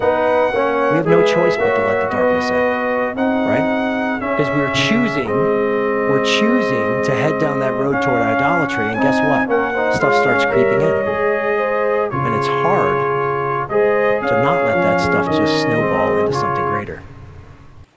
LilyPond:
<<
  \new Staff \with { instrumentName = "trumpet" } { \time 4/4 \tempo 4 = 114 fis''2 e''2 | dis''2 fis''2 | e''2 dis''2~ | dis''2. f''4~ |
f''8 fis''8 gis''4 fis''4 f''4 | e''8 dis''2~ dis''8 cis''4~ | cis''2 dis''4 f''4~ | f''4 dis''2 cis''4 | }
  \new Staff \with { instrumentName = "horn" } { \time 4/4 b'4 cis''4 b'4 cis''4 | b'2 gis'2~ | gis'1~ | gis'1~ |
gis'2 ais'8 c''8 cis''4~ | cis''2 c''4 gis'4~ | gis'2 c''4 cis''4~ | cis''8 gis'8 ais'4 gis'2 | }
  \new Staff \with { instrumentName = "trombone" } { \time 4/4 dis'4 cis'4 gis'4 fis'4~ | fis'2 dis'2 | cis'2 c'2~ | c'2. cis'4~ |
cis'4 dis'4 cis'8 dis'8 f'8 cis'8 | ais'4 gis'2 f'4~ | f'2 gis'2 | cis'2 c'4 f'4 | }
  \new Staff \with { instrumentName = "tuba" } { \time 4/4 b4 ais4 gis4 ais4 | b2 c'2 | cis'4 cis4 gis2~ | gis2. cis'4~ |
cis'4 c'4 ais4 gis4 | g4 gis2 cis4~ | cis2 gis4 cis'4 | f4 dis4 gis4 cis4 | }
>>